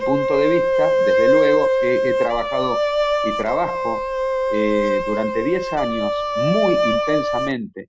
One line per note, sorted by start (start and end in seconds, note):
0.00 2.30 C5
2.30 3.45 D5
3.46 5.77 C5
5.77 7.50 D5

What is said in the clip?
punto de vista, desde luego, he, trabajado y trabajo eh, durante 10 años muy intensamente